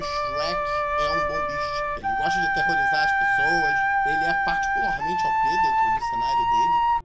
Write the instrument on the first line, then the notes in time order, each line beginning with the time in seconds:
flute
0.00 D5
2.02 G5
4.99 A5
6.00 A#5